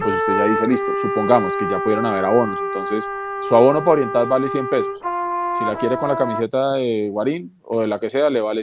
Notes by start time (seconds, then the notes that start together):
0.00 A4
0.69 G4
5.03 F4
5.74 E4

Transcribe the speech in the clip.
Pues usted ya dice, listo, supongamos que ya pudieron haber abonos, entonces su abono para orientar vale 100 pesos. Si la quiere con la camiseta de Guarín o de la que sea, le vale